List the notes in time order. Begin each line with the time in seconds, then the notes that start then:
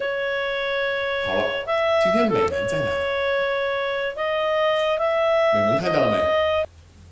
0.00 C#5
1.66 E5
2.28 A4
2.50 C#5
4.16 D#5
4.98 E5
5.82 D#5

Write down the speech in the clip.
好了，今天美门在哪里？美门看到了没？